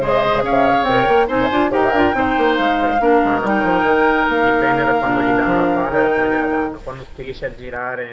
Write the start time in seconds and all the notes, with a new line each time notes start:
0.00 G#3 G#4 C5 D#5
0.42 C#4 C#5 F5
0.82 C4 A#4 G5
1.08 A#3
1.27 C4 D#4 C5 G#5
1.51 D4 F4
1.70 D#4 G4 A#4 G5
1.93 D4 F4
2.12 C4 D#4 C5
2.37 A#3
2.55 G#3 F5
2.99 A#3 D4 A#4
3.24 G#3
3.42 G3 D#4 G5
3.63 F3
3.82 D#3
4.28 A#3 F5
5.02 A#2 D4
5.46 F3
5.89 D#3 D#4 G5